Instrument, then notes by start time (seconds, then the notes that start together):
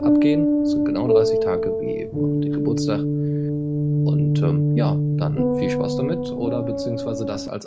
tuba
0.00 D4
1.05 A3
2.13 D3
5.36 B3
6.42 C#4